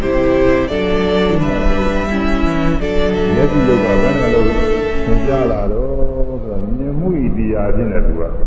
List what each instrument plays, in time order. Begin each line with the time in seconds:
0.00 cello C3, viola E4, violin G4 C5
0.67 cello F#3, viola D4, violin A4 D5
1.39 cello G3, violin B4 E5
2.10 viola C#4, violin E4
2.43 cello E3
2.80 cello F#3, viola D4, violin A4 D5
3.13 violin E5
3.48 cello G3, violin B4
4.16 cello A3, violin A4
4.91 viola C#4
5.23 violin G4